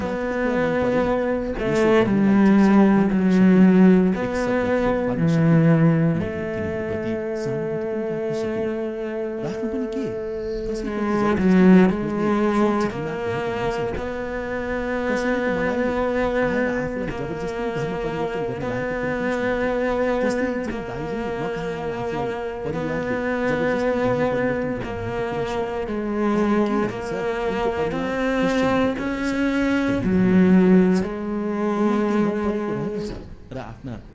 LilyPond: \new Staff \with { instrumentName = "cello" } { \time 4/4 \tempo 4 = 58 b4. a8 g4 fis4 | b4 e4 a2~ | a2~ a8 gis8 fis8 gis8~ | gis8 ais4 b2~ b8~ |
b8 ais4. b2 | ais2 b2 | ais4 gis4 ais4 c'4 | cis'4 fis4 gis2 | }